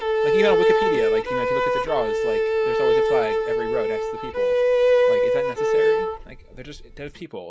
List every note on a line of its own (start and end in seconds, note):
0.00 1.24 A4
1.25 1.86 B4
1.87 4.33 A4
4.33 5.55 B4
5.55 6.17 A4